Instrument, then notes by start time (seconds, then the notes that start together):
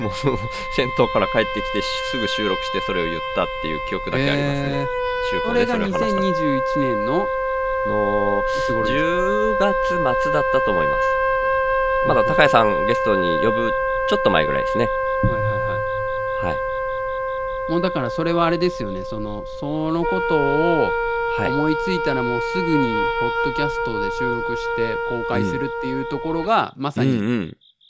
oboe
0.00 C5
4.71 B4
5.90 C5
20.01 A#4